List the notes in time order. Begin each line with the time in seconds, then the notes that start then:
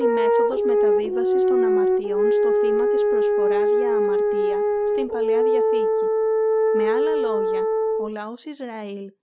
0.00 A#4
0.52 G#4
1.04 F#4
2.03 G#4
5.08 A4